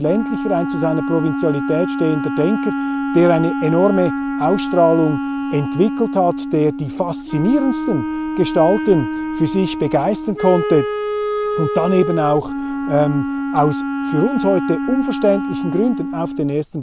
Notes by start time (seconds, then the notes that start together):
0.00 C#4
7.26 D#4
10.34 G#4
12.42 C#4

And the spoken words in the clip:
ländlicher, ein zu seiner Provinzialität stehender Denker, der eine enorme Ausstrahlung entwickelt hat, der die faszinierendsten Gestalten für sich begeistern konnte und dann eben auch ähm, aus für uns heute unverständlichen Gründen auf den ersten